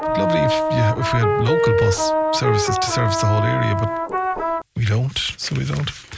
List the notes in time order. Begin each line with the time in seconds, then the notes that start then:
0.00 D#4
0.97 E4
1.21 G#4
1.46 A#4
1.97 D#4
2.42 G#4
2.66 F#4
2.89 E4
4.12 F#4
4.38 E4